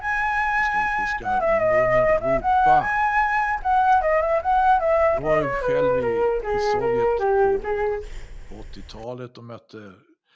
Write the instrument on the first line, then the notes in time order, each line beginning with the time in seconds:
flute
0.00 G#5
1.23 F#5
1.40 E5
1.59 D#5
2.20 E5
2.41 F#5
2.79 G#5
3.62 F#5
4.01 D#5
4.21 E5
4.42 F#5
4.80 E5
5.22 D#5
5.41 C#5
5.61 B4
6.01 A#4
6.43 G#4
6.80 A#4
7.19 G4
7.63 G#4